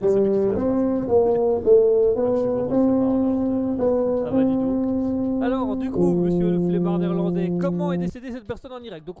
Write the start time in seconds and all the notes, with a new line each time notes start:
0.01 G3
0.55 C4
1.08 A#3
1.64 A3
2.15 B3
2.70 C4
3.78 B3
4.30 C4
5.96 F3